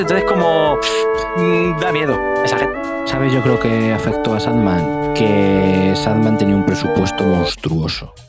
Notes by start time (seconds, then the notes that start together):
0.00 G#3 E4 B4 E5
0.37 D5
0.68 A3 A4 C#5
2.05 B3 D4 G4 D5
2.72 C#4 E4 E5
3.43 A3 A4
4.10 D4 F#5
4.80 D3
6.11 D4
6.83 A#3 A#4 G5
7.18 A3 C5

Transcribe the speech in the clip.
Entonces como mm, da miedo esa gente. ¿Sabes? Yo creo que afectó a Sandman, que Sandman tenía un presupuesto monstruoso,